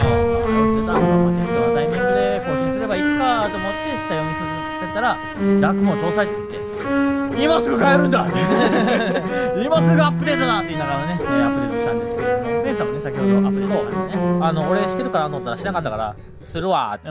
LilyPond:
\new Staff \with { instrumentName = "double bass" } { \time 4/4 \tempo 4 = 123 ais4 a4 f4 ais4 | b4 c'4 d'4 dis'4~ | dis'2. g4 | gis2 cis'4 ais4 |
f4 fis2 b4 | e4 e'4 dis'4 cis'4 | ais4 b8 ais8 gis4 g4 | gis8 fis8 f4 fis2 | }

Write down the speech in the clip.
ああ iOS 出たんか、まあ、適当なタイミングで更新すればいいかと思って、下読みするってたら、ダークモード搭載って、今すぐ変えるんだ。っ て今すぐアップデートだって言いながらね、えーアップデートしたんですけれども、メイさんもね、先ほどアップデートしましたね。あの、俺してるかなと思ったらしなかったから、するわーって。